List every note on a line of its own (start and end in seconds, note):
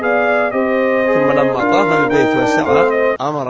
0.00 0.52 B3
0.00 0.51 G#4
0.00 0.54 D5
0.00 0.50 F5
0.50 1.57 C4
0.50 1.04 G4
0.50 1.58 C5
0.50 1.56 D#5
1.06 1.58 G#4
1.58 2.12 D4
1.58 2.11 F4
1.58 2.63 A#4
1.58 2.10 F5
2.10 2.65 D#4
2.10 2.39 D#4
2.10 2.62 G5
2.39 2.65 D4
2.64 3.16 A3
2.64 3.16 C4
2.64 3.16 C5
2.64 2.90 F5
2.90 3.16 D#5